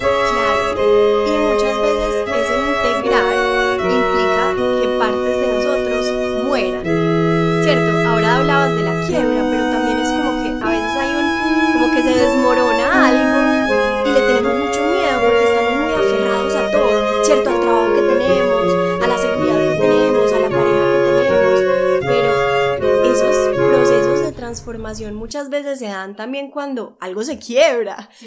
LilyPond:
<<
  \new Staff \with { instrumentName = "violin" } { \time 4/4 \tempo 4 = 79 e''4 dis''2 e''4 | fis''4 e''4 dis''2~ | dis''4 e''2. | fis''2 gis''2 |
a''4 gis''4. fis''8 f''4~ | f''4 dis''2 cis''4~ | cis''4 dis''2 cis''4~ | cis''4 f''4 dis''4 cis''4 | }
  \new Staff \with { instrumentName = "saxophone" } { \time 4/4 cis''4 c''2 cis''4~ | cis''4 ais'4 b'2~ | b'1~ | b'1 |
cis''4 dis''4 c''4 cis''4~ | cis''2 c''4 ais'8. c''16 | cis''2 c''4 gis'4 | ais'8 c''8 cis''4 c''4 gis'4 | }
  \new Staff \with { instrumentName = "clarinet" } { \time 4/4 gis'1 | fis'1~ | fis'4 gis'2. | dis'2 e'2~ |
e'4 dis'4 gis'2 | ais'2 gis'4 f'4 | gis'4 ais'8 fis'8 dis'8 gis'16 fis'16 f'4 | fis'4 gis'4 fis'16 f'16 fis'8 f'4 | }
  \new Staff \with { instrumentName = "tuba" } { \time 4/4 cis'4 gis2 cis'4 | ais4 fis4 b2~ | b4 e2. | b2 e'4 dis'4 |
cis'4 c'4 gis4 cis'4 | ais4 g4 gis4 ais8 gis8 | fis8 f8 fis8 dis8 gis4 cis4 | fis4 cis4 gis4 cis4 | }
>>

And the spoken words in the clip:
Claro. Y muchas veces ese integrar implica que partes de nosotros mueran. ¿Cierto? Ahora hablabas de la quiebra, pero también es como que a veces hay un, como que se desmorona algo Sí. y le tenemos mucho miedo porque estamos muy aferrados a todo, ¿cierto? Al trabajo que tenemos, a la seguridad que tenemos, a la pareja que tenemos, pero esos procesos de transformación muchas veces se dan también cuando algo se quiebra,